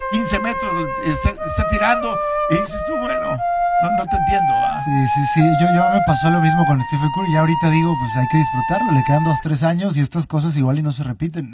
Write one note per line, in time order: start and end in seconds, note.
0.00 1.35 C5
1.37 2.00 D#5
2.00 2.67 D5
2.69 3.36 D#5
3.37 4.04 F5
4.06 4.72 G5
4.72 5.39 G#5
5.40 6.06 F5
6.06 6.74 G5
6.77 8.07 A#5
8.07 9.42 A5